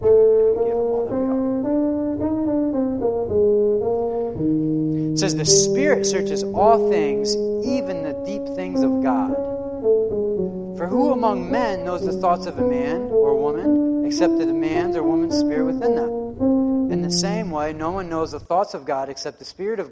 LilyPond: \new Staff \with { instrumentName = "tuba" } { \time 4/4 \tempo 4 = 110 a4 ais4 c'4 d'4 | dis'8 d'8 c'8 ais8 gis4 ais4 | dis2 g2 | gis2 cis'2 |
c'4 cis'4 a8 gis8 fis4 | b4 cis'4 fis4 b4 | a4 d'4 e'4 f'8 e'8 | d'8 c'8 ais4 c'4 f4 | }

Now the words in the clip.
if we give Him all that we are. It says, The Spirit searches all things, even the deep things of God. For who among men knows the thoughts of a man or woman except the man's or woman's spirit within them? In the same way, no one knows the thoughts of God except the Spirit of